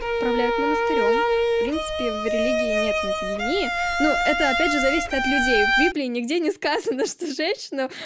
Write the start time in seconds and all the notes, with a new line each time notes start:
0.00 A#4
1.72 D#5
3.38 F5
5.10 G5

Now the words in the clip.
Управляют монастырем. В принципе, в религии нет мизогинии. Ну, это, опять же, зависит от людей. В Библии нигде не сказано, что женщина